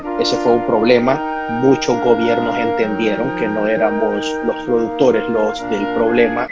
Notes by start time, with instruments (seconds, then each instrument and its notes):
0.00 bassoon D4, clarinet F4, oboe A#4, flute F5
0.96 clarinet D#4, bassoon D#4, flute G5
1.87 bassoon A#3, clarinet D4, flute F5
2.37 bassoon G#3
2.58 bassoon A#3
2.79 bassoon F#3, clarinet D#4, flute G5
3.22 bassoon F3
3.72 bassoon D#3
4.64 bassoon A#3, flute F5
5.09 oboe F4
5.56 bassoon A#2, clarinet D4, oboe A#4
6.06 oboe G#4